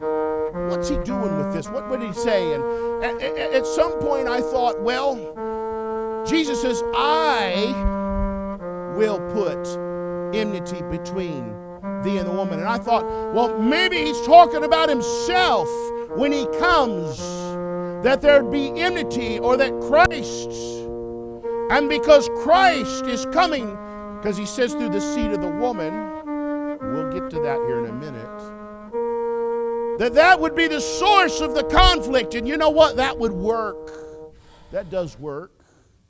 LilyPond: \new Staff \with { instrumentName = "bassoon" } { \time 4/4 \tempo 4 = 56 dis8 f8 g8 gis8 ais4 dis4~ | dis4 a4 ais4 g4 | f2. g4 | a4 ais2 dis4 |
f4 ais,2. | ais4 c'4 gis4 d'4 | dis'8 d'8 c'8 ais8 gis4 ais4 | dis1 | }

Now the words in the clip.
what's he doing with this? What would he say? And at some point, I thought, well, Jesus says, I will put enmity between thee and the woman. And I thought, well, maybe he's talking about himself when he comes, that there'd be enmity or that Christ, and because Christ is coming, because he says through the seed of the woman, we'll get to that here in a minute, that that would be the source of the conflict. And you know what? That would work. That does work.